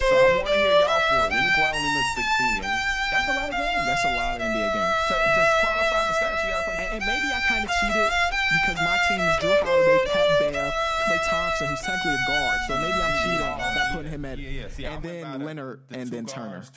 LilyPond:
\new Staff \with { instrumentName = "violin" } { \time 4/4 \tempo 4 = 137 c''4 d''4 e''4 g''4 | ais''4 a''4 g''2 | f''2 e''2~ | e''1 |
g''4. f''8 e''8 f''8 g''4 | f''4 e''8 d''8 c''4 d''4 | e''2. fis''4~ | fis''4 e''2 fis''4 | }